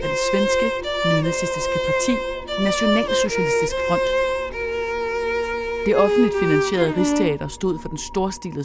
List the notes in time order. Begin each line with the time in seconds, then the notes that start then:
0.00 C5
0.83 D5
1.22 C5
2.47 D5
3.07 C5
3.28 A#4
3.69 C5
4.52 A#4
5.92 G#4
6.33 G4
6.76 F4
6.87 D#4
6.94 D4